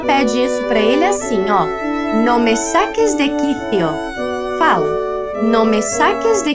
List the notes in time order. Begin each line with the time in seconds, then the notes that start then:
0.00 B3 F#4 B4 D5
0.62 G4
1.19 C#4 F#4 A4 E5
1.78 D4 E4
2.38 C#4 F#5
2.65 G5
2.97 D4 F#5
3.53 C#4 E4
4.12 B3 F#4 D5
4.74 A3
5.32 G#3 B3 E5
5.89 A#3 C#4 C#5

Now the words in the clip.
pede isso para ele assim, ó. No me saques de quicio. Fala. No me saques de